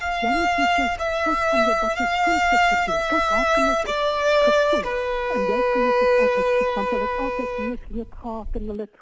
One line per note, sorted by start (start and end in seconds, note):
0.00 0.97 F5
0.99 1.95 E5
1.95 2.87 F5
2.87 3.84 E5
3.86 4.83 D5
4.83 7.74 B4